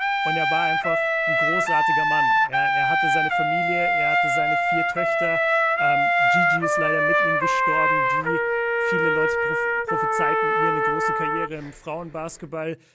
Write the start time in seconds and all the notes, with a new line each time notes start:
0.00 G5
0.83 E5
1.66 A5
2.52 G5
3.30 F5
4.95 E5
5.77 F5
6.61 D5
7.40 C5
8.25 A#4
9.87 A4